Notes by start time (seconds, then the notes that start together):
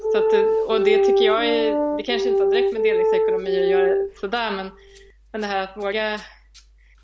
0.00 A4
0.68 G4
1.36 D4
2.07 G4
2.74 A4
3.42 G4